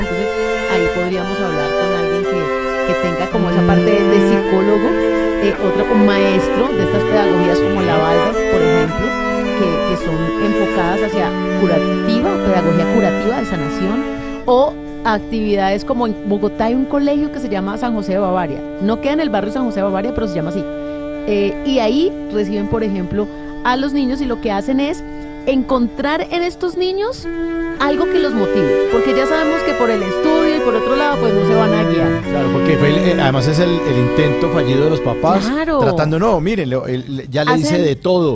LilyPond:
<<
  \new Staff \with { instrumentName = "violin" } { \time 4/4 \tempo 4 = 54 f''4 g''4 e''4 d''4 | c''4 b'4 a'4 d''8 e''16 f''16 | e''8 d''8 cis''4 d''4 e''4~ | e''4 fis''2.~ |
fis''1~ | fis''1~ | fis''2 e''4 d''8 cis''8 | d''4 cis''4 b'2 | }
  \new Staff \with { instrumentName = "violin" } { \time 4/4 c''4 d''4 c''4 a'4~ | a'4 g'4 fis'4 gis'8 a'8 | b'4 a'2 b'4 | a'1~ |
a'1~ | a'1~ | a'4. b'8 cis''4 b'4~ | b'4 ais'4 fis'2 | }
  \new Staff \with { instrumentName = "viola" } { \time 4/4 a'4 g'2 f'4 | e'4 d'2~ d'8 c'8 | b4 e'4 d'2 | cis'4 d'2.~ |
d'1~ | d'1~ | d'8 e'8 fis'8 g'4 fis'4. | g'8 e'8 cis'8 d'16 e'16 d'2 | }
  \new Staff \with { instrumentName = "cello" } { \time 4/4 a4 b4 c'4 f8 g8 | a4 b8 c'8 d'4 b8 a8 | gis4 a4 fis4 g4 | a4 d2.~ |
d1~ | d1~ | d4 d'4 ais4 b4 | e4 fis4 b,2 | }
>>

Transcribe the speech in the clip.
Entonces ahí podríamos hablar con alguien que, que tenga como esa parte de psicólogo, eh, otro, un maestro de estas pedagogías como la Waldorf, por ejemplo, que, que son enfocadas hacia curativa, pedagogía curativa de sanación, o actividades como en Bogotá hay un colegio que se llama San José de Bavaria. No queda en el barrio San José de Bavaria, pero se llama así. Eh, y ahí reciben, por ejemplo, a los niños y lo que hacen es encontrar en estos niños algo que los motive, porque ya sabemos que por el estudio y por otro lado, pues no se van a guiar. Claro, porque fue el- eh, además es el, el intento fallido de los papás. Claro. Tratando, no, miren, el- ya le Hacen- dice de todo.